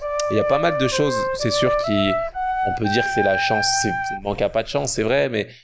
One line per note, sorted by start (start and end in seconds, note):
0.00 0.91 D5
0.91 1.38 C5
1.38 1.83 D5
1.83 2.29 E5
2.32 2.79 F#5
2.83 4.23 G5